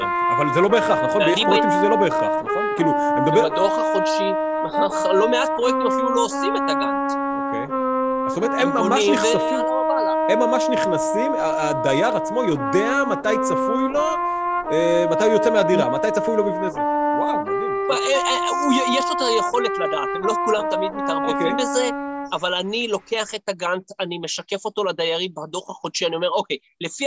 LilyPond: \new Staff \with { instrumentName = "trombone" } { \time 4/4 \tempo 4 = 86 f'4 dis'4 d'4 dis'8 gis'8 | d'4 dis'4.~ dis'16 d'16 dis'4 | c'4 cis'2 c'4 | cis'4 dis'2.~ |
dis'2 cis'4 c'4 | f'4 dis'2. | d'4 g'4 f'2 | g'4 f'8 dis'8 cis'2 | }